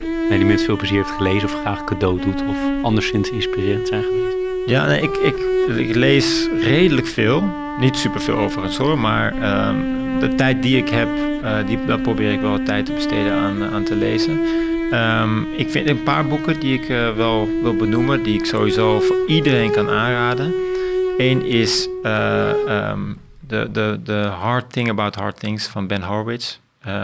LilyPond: \new Staff \with { instrumentName = "viola" } { \time 4/4 \tempo 4 = 84 e'4 d'2 cis'4 | fis'2. g'8 fis'8 | e'2 d'2~ | d'4 c'2 d'4 |
c'2 d'4 e'4~ | e'4 dis'2. | e'2 fis'4 gis'4 | fis'2. gis'4 | }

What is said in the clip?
nee, die met veel plezier heeft gelezen of graag cadeau doet of anderszins inspirerend zijn geweest. Ja, nee, ik, ik, ik lees redelijk veel. Niet superveel overigens hoor, maar um, de tijd die ik heb, uh, die, daar probeer ik wel wat tijd te besteden aan, aan te lezen. Um, ik vind een paar boeken die ik uh, wel wil benoemen, die ik sowieso voor iedereen kan aanraden. Eén is um, the, the, the Hard Thing About Hard Things van Ben Horowitz.